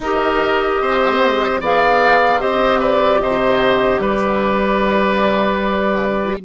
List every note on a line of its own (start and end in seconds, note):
0.00 0.78 D#4
0.00 1.62 G4
0.00 0.82 A#4
0.00 1.61 D#5
0.81 1.61 C4
0.81 1.60 C5
1.60 2.41 B3
1.60 2.39 G#4
1.60 2.40 D5
1.60 2.40 F5
2.39 3.21 C4
2.39 6.37 G4
2.39 2.79 C5
2.39 2.80 D#5
2.79 3.19 B4
2.79 3.21 D5
3.21 3.98 C3
3.21 4.01 C5
3.21 4.00 D#5
3.98 6.37 G3
3.98 6.37 B4
3.98 6.37 D5